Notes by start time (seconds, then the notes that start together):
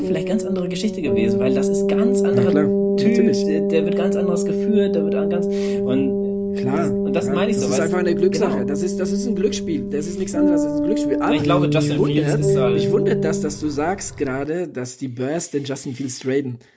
0.00 F#3
1.05 G3
10.33 D4
11.38 D3
12.40 G3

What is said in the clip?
vielleicht ganz andere Geschichte gewesen, weil das ist ganz anderer ja, Typ, natürlich. Der, wird ganz anderes geführt, der wird ganz und klar und das ja, meine ich das so. Das ist einfach eine Glückssache. Genau. Das ist das ist ein Glücksspiel. Das ist nichts anderes als ein Glücksspiel. Aber ich glaube, Justin mich Fields wundert, ist halt mich wundert das, dass du sagst gerade, dass die Bears den Justin Fields traden